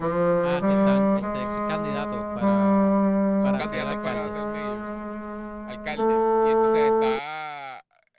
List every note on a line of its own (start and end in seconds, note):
0.00 0.59 F3
0.60 1.20 G3
1.21 2.40 G#3
2.40 3.58 G3
3.58 5.96 G#3
5.96 7.16 A3